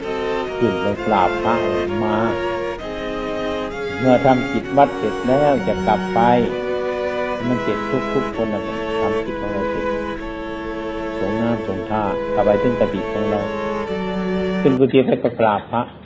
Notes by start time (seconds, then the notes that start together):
0.00 C4 F#4 A4 D#5
0.48 A#3 A#4
0.94 A3 F4 C5 F5
1.41 D#5
1.87 A#3 A#4 C#5
2.78 C4 D#4 G#4 D#5
3.70 C#4 F5
4.63 A#3 F#4 F#5
5.53 F#3 F#4 A#4
6.47 B3 B4 D5
7.39 G#3 E4 E5
8.32 A3 A4 C#5
9.24 G#3 B4
10.18 A3 A4 C#5
12.01 G#3 B4
12.93 A3 A4 C#5
13.41 G#3
13.87 F#3 F#4 D5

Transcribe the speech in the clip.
ขึ้นไปกราบพระเลยมาเมื่อทำจิตวัดเสร็จแล้วจะกลับไปให้มันเสร็จทุกๆคนแล้วก็ทำจิตของเราเสร็จสงน้ำสงท่ากลับไปถึงกติของเราขึ้นกุฏิไปก็กราบพระ